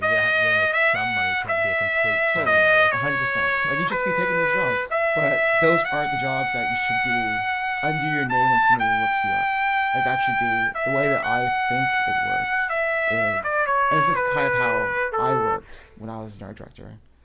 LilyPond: \new Staff \with { instrumentName = "trumpet" } { \time 4/4 \tempo 4 = 123 dis''4. e''8 fis''4 e''4~ | e''4 dis''4 cis''2 | b'2 e''2 | fis''1~ |
fis''4 a''4 g''2~ | g''2 e''4 fis''4~ | fis''2 e''4. d''8 | cis''4 b'2 a'4 | }